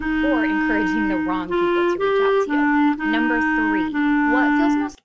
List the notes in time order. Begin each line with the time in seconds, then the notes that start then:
0.00 D#4
1.48 F4
1.97 G4
2.46 D4
2.96 D#4
3.90 D4